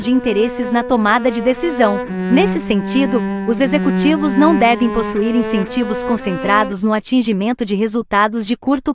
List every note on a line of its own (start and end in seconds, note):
0.02 1.04 B3
1.04 1.54 A#3
1.54 2.06 B3
2.08 2.57 F#3
2.57 3.60 G3
3.63 4.14 F#3
4.14 4.64 G3
4.64 5.16 G#3
5.17 5.66 A3
5.66 6.18 B3
6.19 6.70 C4